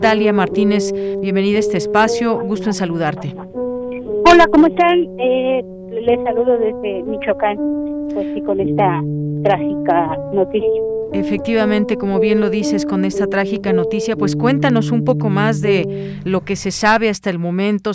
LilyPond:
\new Staff \with { instrumentName = "tuba" } { \time 4/4 \tempo 4 = 119 gis4 g2 gis4 | ais4 fis2 b4 | gis4 fis2. | b2 cis'4 d'4~ |
d'4 d2 d'4 | cis'4 a4 d'8 cis'8 b4 | a4 d'4 g4 a4 | d2. g4 | }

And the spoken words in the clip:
Dalia Martínez? Bienvenida a este espacio. Gusto en saludarte. Hola, ¿cómo están? Eh, les saludo desde Michoacán, pues sí, con esta trágica noticia. Efectivamente, como bien lo dices, con esta trágica noticia, pues cuéntanos un poco más de lo que se sabe hasta el momento.